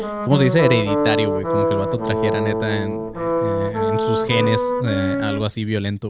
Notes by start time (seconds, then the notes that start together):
0.00 G#3
0.29 F#3
0.56 E3
0.84 D3
1.42 E3
1.96 A2
3.14 E3
3.72 A3
4.27 B3
4.83 C#4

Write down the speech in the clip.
¿cómo se dice? Hereditario, güey. Como que el vato trajera neta en, en- en sus genes eh, algo así violento,